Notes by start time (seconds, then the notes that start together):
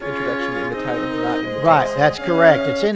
0.00 C#4 F4 G#4 C#5
0.71 C4 D#4 D#5
1.09 A#4
1.43 G#3 G#4 C5
2.16 C#4 C#5 F5